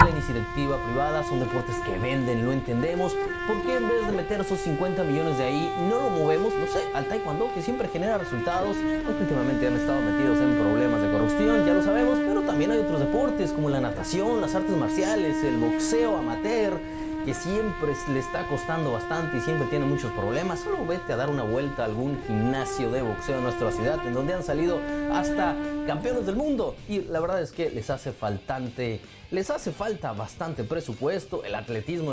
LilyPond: \new Staff \with { instrumentName = "cello" } { \time 4/4 \tempo 4 = 73 f'2.~ f'8 g'8 | f'4 g'2.~ | g'2 f'8 dis'8 d'4~ | d'1~ |
d'4 dis'2.~ | dis'4 f'2.~ | f'2. g'4 | f'2 d'2 | }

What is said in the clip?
la iniciativa privada, son deportes que venden, lo entendemos. ¿Por qué en vez de meter esos 50 millones de ahí no lo movemos, no sé, al taekwondo que siempre genera resultados, aunque últimamente han estado metidos en problemas de corrupción, ya lo sabemos, pero también hay otros deportes como la natación, las artes marciales, el boxeo amateur, que siempre le está costando bastante y siempre tiene muchos problemas, solo vete a dar una vuelta a algún gimnasio de boxeo en nuestra ciudad, en donde han salido hasta campeones del mundo. Y la verdad es que les hace faltante, les hace falta bastante presupuesto, el atletismo